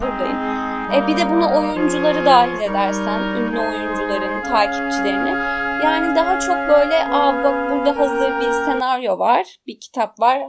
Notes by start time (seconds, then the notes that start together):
0.00 G#3 C4 D#4 G#4
0.86 G3 A#3 A#4
1.74 F3 F4 G#4 C#5
2.64 G3 D#4 A#4
3.51 G#3 G#4 C5
4.41 C#3 C#4 F5
6.17 C#4
7.05 B3
7.94 A#3 A#4 G5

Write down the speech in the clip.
buradayım. E bir de buna oyuncuları dahil edersen, ünlü oyuncuların takipçilerini. Yani daha çok böyle aa bak burada hazır bir senaryo var, bir kitap var.